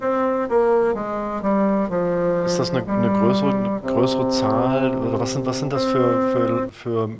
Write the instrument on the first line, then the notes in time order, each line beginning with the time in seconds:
bassoon
0.00 C4
0.48 A#3
0.94 G#3
1.42 G3
1.89 F3
2.87 G3
3.81 C3
5.72 C4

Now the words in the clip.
ist das eine, eine, größere, eine, größere, Zahl oder was sind, was sind das für, für, für,